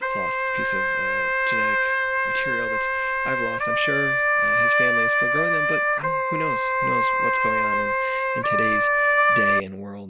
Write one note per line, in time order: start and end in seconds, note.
0.01 3.59 C5
3.59 5.99 D5
6.02 8.42 C5
8.43 9.60 D5